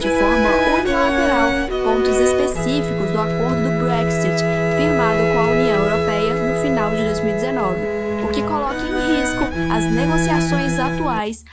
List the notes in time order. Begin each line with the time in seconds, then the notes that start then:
0.00 E4 B4 G#5
0.43 D#4
0.84 A#3 C#4 C#5 F#5
1.68 B3 F#4 B4 D#5
2.54 E3 G#4 E5
7.83 G#3
8.68 B3 D#4 F#5
9.50 E3 E4 G#5